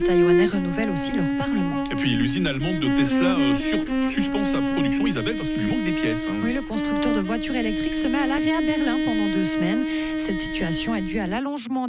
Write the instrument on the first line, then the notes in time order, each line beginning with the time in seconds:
viola
0.00 F4
0.52 C#4
2.59 D#4
2.83 C#4
3.08 C4
3.35 C#4
3.59 D#4
3.87 C4
4.13 C#4
5.14 D#4
6.73 D4
7.24 D#4